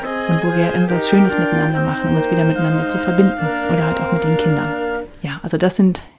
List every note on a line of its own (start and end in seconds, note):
0.00 0.42 C4
0.00 0.87 G#4
0.00 0.44 D#5
0.00 0.87 G#5
0.46 0.88 F4
0.46 0.87 C5
0.87 1.29 D#4
0.87 1.29 G4
0.87 1.69 A#4
0.87 2.53 G5
1.29 1.70 D4
1.29 1.70 F4
1.69 2.12 C4
1.69 3.36 D#4
1.69 3.36 C5
2.12 2.53 A#3
2.54 3.37 G#3
2.54 5.04 F5
3.36 5.08 A#3
3.36 3.78 D4
3.36 5.06 A#4
3.80 4.20 C4
4.20 5.04 D4